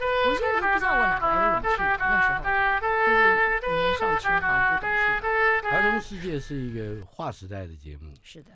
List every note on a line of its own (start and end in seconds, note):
0.00 0.40 B4
0.41 0.61 A4
0.61 0.80 G4
0.80 1.20 F#4
1.20 1.60 E4
1.63 1.77 A4
1.77 1.97 G4
1.99 2.39 F#4
2.43 2.81 G4
2.81 3.61 A4
3.62 3.99 B4
3.99 4.19 A4
4.23 4.41 G4
4.41 4.81 F#4
4.81 5.21 G#4
5.22 5.62 A4
5.62 6.02 G#4